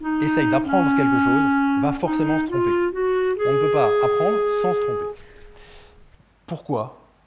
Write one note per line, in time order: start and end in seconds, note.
0.00 0.64 D#4
0.64 1.99 C#4
2.03 2.47 D#4
2.48 2.91 F4
2.91 3.36 F#4
3.36 5.15 G#4